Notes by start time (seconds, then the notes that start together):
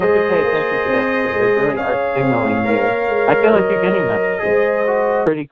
0.00 G#3 G#4 C5 D#5
0.43 A#3
0.87 C4
1.33 G#3
1.76 C#4 C#5 F5
2.19 C4
2.64 A#3 A#4
3.08 G#3
3.53 F#3 D#5
4.39 G#3 G#4 C5
4.86 F#4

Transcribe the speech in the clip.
have to pay attention to that because they really are signaling you. I feel like you're getting messages pretty